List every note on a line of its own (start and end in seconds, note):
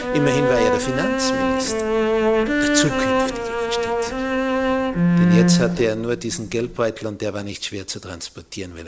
0.00 0.82 B3
0.82 1.64 C4
1.67 2.46 A3
2.46 2.87 D4
2.88 3.29 C4
3.29 4.11 A#3
4.11 4.93 C4
4.94 5.76 F3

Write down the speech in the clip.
Immerhin war er der Finanzminister, der zukünftige, versteht sich. Denn jetzt hatte er nur diesen Geldbeutel und der war nicht schwer zu transportieren, weil